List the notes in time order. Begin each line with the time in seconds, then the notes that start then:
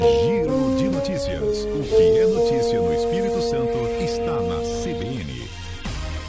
0.00 A#3
0.46 C4
0.93 C#4
1.39 G#3
1.90 A3
2.34 A#3